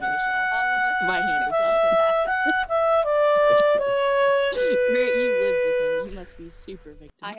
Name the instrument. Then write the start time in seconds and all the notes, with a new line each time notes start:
clarinet
0.00 F#5
1.50 E5
2.26 F#5
2.68 E5
3.04 D5
3.78 C#5
4.55 B4